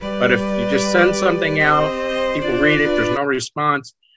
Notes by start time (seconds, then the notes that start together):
0.01 G3 G4 B4 D5
1.58 C4 C5 D#5
2.41 D4 F4 D5
2.83 B4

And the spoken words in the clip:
But if you just send something out people read it there's no response